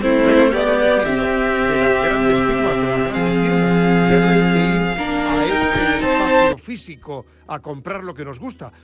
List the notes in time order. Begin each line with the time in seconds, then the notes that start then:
0.00 A3 C4 E4 C5
0.50 B3 G4 D5
1.04 C4 E5
2.10 C3
3.12 F3 G#4 F5
4.96 A#3 D4 A#4
5.48 D#4 G5
5.74 D4
6.00 C4 C5 A5